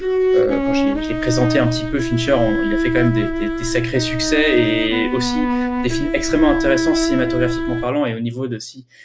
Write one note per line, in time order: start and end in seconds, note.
0.00 0.48 F#4
0.48 0.95 C#4
0.95 1.94 D#4
1.96 3.93 E4
3.93 4.90 D#4
4.90 5.88 B3
5.89 7.86 E4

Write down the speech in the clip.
euh, quand je l'ai présenté un petit peu, Fincher, on- il a fait quand même des, des- des sacrés succès et aussi des films extrêmement intéressants cinématographiquement parlant et au niveau de si,